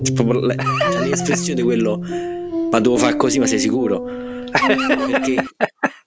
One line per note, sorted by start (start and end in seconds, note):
0.00 0.83 C3
0.83 2.08 F3
2.08 2.49 F4
2.49 2.92 E4
2.94 3.35 D4
3.35 3.77 C4
3.77 4.61 B3
4.61 5.45 C4